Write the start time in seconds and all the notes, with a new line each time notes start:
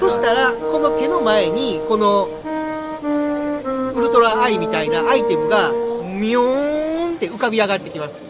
0.00 A#3
0.58 D#3
2.43 D#4
3.01 D4
3.63 C4
3.94 A#3
4.25 A3
4.84 A#3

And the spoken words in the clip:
そしたら、この手の前に、この、ウルトラアイみたいなアイテムが、ミョーンって浮かび上がってきます。